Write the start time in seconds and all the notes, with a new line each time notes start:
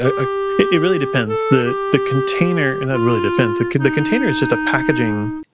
0.02 G4
1.27 A4
1.64 G4
2.91 F4
3.76 D#4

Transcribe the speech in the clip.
A, a, it, it, really depends. the The container, and that really depends. The, the container is just a packaging